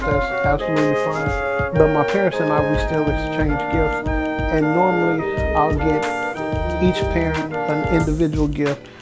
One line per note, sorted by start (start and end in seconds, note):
0.00 0.57 C#4
0.00 0.29 F4
0.00 0.58 C#5
0.00 0.58 F5
0.30 0.58 F#4
0.57 1.14 G#3
0.57 1.72 G#4
0.57 1.15 C5
0.57 1.14 D#5
1.14 1.72 C#4
1.14 2.31 C#5
1.14 1.72 F5
1.72 2.30 A#3
1.72 2.30 A#4
1.72 2.30 G5
2.30 2.87 G#3
2.30 3.47 D#4
2.30 2.88 C5
2.30 2.88 G#5
2.88 3.47 D#3
2.88 7.77 A#4
2.88 3.46 G5
3.47 4.01 A#3
3.47 4.03 D4
3.47 4.05 F5
4.01 4.59 D#4
4.01 4.61 G5
4.59 4.89 A#3
4.59 5.17 D4
4.59 5.18 F5
4.89 5.18 G#3
5.17 5.46 G3
5.17 5.75 D#4
5.17 5.76 D#5
5.46 5.75 G#3
5.78 6.34 A#3
5.78 6.35 D4
5.78 6.34 F5
6.34 6.63 D#3
6.34 7.50 D#4
6.34 7.50 G5
6.63 6.92 F3
6.94 7.22 G3
7.22 7.49 D#3
7.49 8.06 A#3
7.49 8.07 D4
7.49 8.07 F5
7.77 8.06 G#4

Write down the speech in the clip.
That's absolutely fine. But my parents and I we still exchange gifts, and normally I'll get each parent an individual gift,